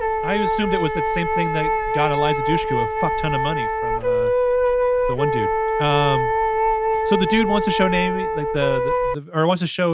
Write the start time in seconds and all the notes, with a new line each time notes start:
0.00 A4
4.02 B4
5.17 A4
8.59 B4